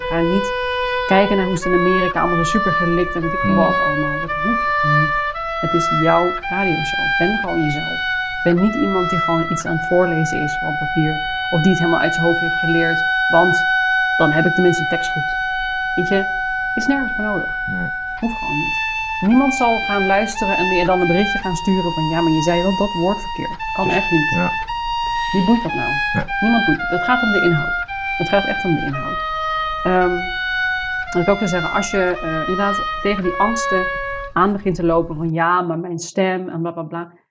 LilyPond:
\new Staff \with { instrumentName = "oboe" } { \time 4/4 \tempo 4 = 56 b'4. cis''8 d''4 cis''4 | d''4 e''4 g''4 fis''4 | e''4 fis''2.~ | fis''1~ |
fis''4 a''4 g''4 a''8 g''8 | ais''2 a''4 ais''4 | gis''8 g''8 f''4 g''4 dis''4 | fis''4 f''4 dis''4 cis''4 | }